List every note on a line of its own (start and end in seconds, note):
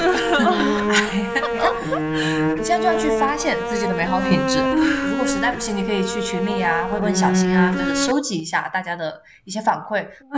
0.00 0.37 A#3
0.37 1.07 G#3
1.07 1.81 A#3
1.84 2.57 D#3
2.57 3.29 A3
3.29 4.03 A#3
4.06 4.77 C4
4.77 5.52 C#4
5.55 7.02 A#3
7.02 7.73 F#3
7.73 8.10 C#4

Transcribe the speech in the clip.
哎呀，你看，你现在就要去发现自己的美好品质。如果实在不行，你可以去群里啊，问问小新啊，就是收集一下大家的一些反馈，